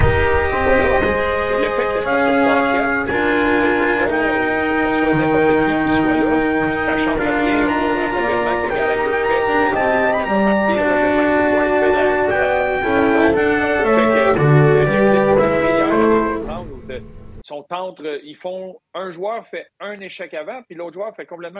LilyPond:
<<
  \new Staff \with { instrumentName = "trumpet" } { \time 4/4 \tempo 4 = 117 dis''1 | f''2 gis''2 | g''1~ | g''2 f''4 ais''4~ |
ais''4 g''8 ais''16 g''16 ais''4 a''8. b''16 | ais''4 a''2. | g''2 fis''4 e''4 | d''2 e''4 c''4 | }
  \new Staff \with { instrumentName = "horn" } { \time 4/4 ais'4 c''2. | cis''2 ais'2~ | ais'1~ | ais'1 |
d''4 ais'2 dis''4 | d''1~ | d''4 a'4. d''8 cis''4 | a'4 b'2 a'4 | }
  \new Staff \with { instrumentName = "cello" } { \time 4/4 g'2 gis'2~ | gis'2 f'2 | dis'1~ | dis'2 f'2~ |
f'4 g'2.~ | g'4 fis'2.~ | fis'4 e'4 a'4. g'8 | fis'4 g'4 e'2 | }
  \new Staff \with { instrumentName = "double bass" } { \time 4/4 dis'4 c'4 gis2 | cis'2 d'2 | dis'2 dis2~ | dis4 dis'4 d'2 |
ais4 dis'4. d'8 c'4 | g4 d'2. | b4 cis'4 d'4 a4 | d4 g4 gis4 a4 | }
>>